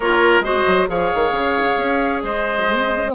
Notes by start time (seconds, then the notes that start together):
0.00 A#3 F4 A#4 C#5
0.40 G#3 F#4 C5 D#5
0.66 F#3
0.87 F3 G#4 C#5 F5
1.14 D#3
1.31 C#3
1.77 C#4
2.22 G#3 C5 D#5